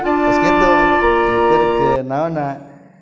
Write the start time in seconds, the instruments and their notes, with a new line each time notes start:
0.00 bassoon D4, clarinet F4, oboe D5, flute A5
1.00 bassoon A#3, flute A#5